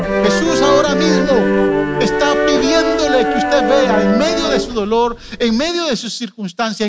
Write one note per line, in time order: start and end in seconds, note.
0.00 0.43 G3
0.00 0.24 G4
0.00 0.43 B4
0.00 0.41 D5
0.25 0.45 F4
0.43 0.84 C3
0.43 0.86 E4
0.43 0.84 G4
0.43 0.85 C5
0.86 1.27 F#3
0.86 2.05 D4
0.86 1.27 A4
0.86 1.06 D5
1.06 1.27 C5
1.27 1.68 G3
1.27 1.88 G4
1.27 1.70 B4
1.68 2.08 D3
1.68 2.21 A4
1.88 2.08 F#4
2.05 2.60 D4
2.05 2.56 F#4
2.05 3.42 A4
2.21 2.62 D5
2.62 3.00 C#4
2.62 3.03 E4
2.62 3.01 E5
3.00 3.21 D4
3.00 4.24 D4
3.00 3.83 F#5
3.22 3.43 C#4
3.43 3.63 B3
3.43 4.24 B4
3.63 3.82 A3
3.82 4.23 G3
3.82 4.65 E5
4.24 4.69 A3
4.24 4.65 C#4
4.24 4.44 A4
4.47 4.67 G4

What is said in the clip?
Jesús ahora mismo está pidiéndole que usted vea en medio de su dolor, en medio de sus circunstancias,